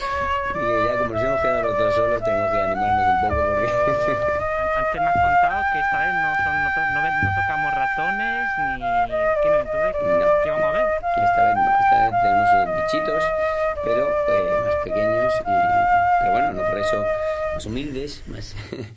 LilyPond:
\new Staff \with { instrumentName = "flute" } { \time 4/4 \tempo 4 = 109 cis''4 d''4 e''4 d''4 | e''4 fis''4 d''2 | dis''4 f''4 g''2~ | g''1 |
f''8 dis''8 d''8 dis''8 d''4 dis''4 | f''4 g''4 f''4 dis''4~ | dis''4 d''2 dis''4 | f''2 dis''2 | }